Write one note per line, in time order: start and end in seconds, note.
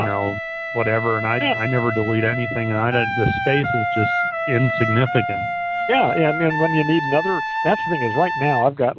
0.00 2.89 E5
2.90 3.62 G5
3.63 4.32 F5
4.32 5.04 E5
5.05 6.49 F5
6.49 8.65 A5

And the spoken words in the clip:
you know whatever, and I Yeah. I never delete anything, and I don't, the space is just insignificant. Yeah, and and when you need another, that's the thing is right now I've got